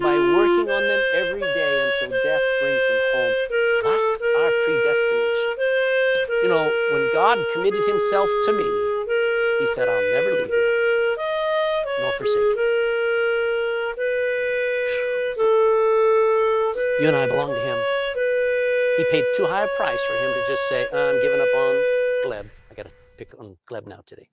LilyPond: \new Staff \with { instrumentName = "clarinet" } { \time 4/4 \tempo 4 = 86 f'4 c''4 cis''4 c''4~ | c''4 ais'8 a'8 ais'2 | c''4 ais'2 gis'4~ | gis'4 ais'4 b'4 ais'4 |
dis''4 cis''8 gis'8 ais'2 | b'2 a'2 | b'4 cis''4 b'2 | cis''2 b'2 | }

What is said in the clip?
By working on them every day until death brings them home. That's our predestination. You know, when God committed himself to me, he said, I'll never leave you nor forsake you. You and I belong to him. He paid too high a price for him to just say, I'm giving up on Gleb. I got to pick on Gleb now today.